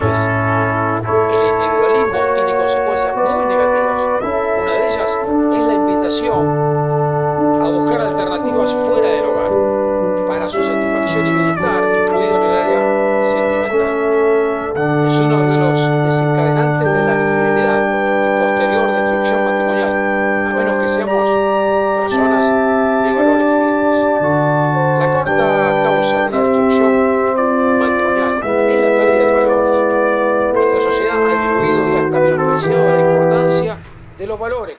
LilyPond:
<<
  \new Staff \with { instrumentName = "trumpet" } { \time 4/4 \tempo 4 = 57 a'4 cis''2 d''4 | e''4 fis''2.~ | fis''2 e''4 d''8 e''8~ | e''2 fis''2 |
g''1 | ais''4 a''2. | g''4 e''4 d''4 e''4 | d''4 c''4. b'16 a'16 g'4 | }
  \new Staff \with { instrumentName = "horn" } { \time 4/4 e'4 a'4 cis''4 b'4 | a'1 | b'2 e'4 a'4 | b'4 a'2. |
ais'4 b'2~ b'8 c''8 | d''4 e''4 d''4. c''8 | b'4 g'4 f'4 e'4~ | e'2 fis'4 e'4 | }
  \new Staff \with { instrumentName = "trombone" } { \time 4/4 cis'4 e'4 fis'2 | e'4 d'2.~ | d'2 cis'4 d'4~ | d'4 cis'4 d'2~ |
d'1 | g'2. fis'4 | d'4 c'2 b4~ | b4. a4 b16 c'16 b4 | }
  \new Staff \with { instrumentName = "tuba" } { \time 4/4 a,4 a4 ais4 b4 | cis'4 d'4 d4 d'8 cis'8 | b8 a8 g8 fis8 g8 e8 fis4 | g4 a4 d2 |
g1~ | g4 c'4 d'4 d4 | g4 c'2 gis4~ | gis4 a4 dis4 e4 | }
>>